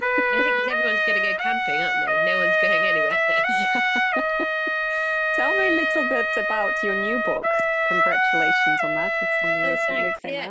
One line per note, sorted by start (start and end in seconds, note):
0.01 0.69 B4
0.69 1.38 D#5
1.39 2.07 F#5
2.07 3.10 D#5
3.10 3.44 E5
3.44 4.12 F#5
4.12 7.40 D#5
7.43 8.12 E5
8.12 8.78 F#5
8.78 10.16 E5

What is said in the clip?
i think because everyone's going to go camping aren't they no one's going anywhere yeah. Tell me a little bit about your new book. Congratulations on that. It's only oh recently thanks came yeah out.